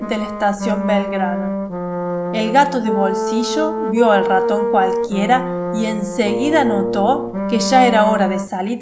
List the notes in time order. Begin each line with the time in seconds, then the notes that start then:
0.00 G#3
0.59 G3
1.69 F3
2.81 A3
3.94 A#3
5.09 F3
6.22 A#2
7.32 G3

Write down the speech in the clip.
de la estación Belgrano. El gato de bolsillo vio al ratón cualquiera y enseguida notó que ya era hora de salir